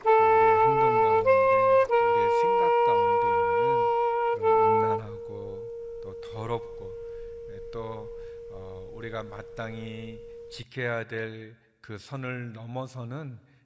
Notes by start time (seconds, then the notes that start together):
0.04 A4
1.24 C5
1.88 A#4
4.38 A4
5.00 A#4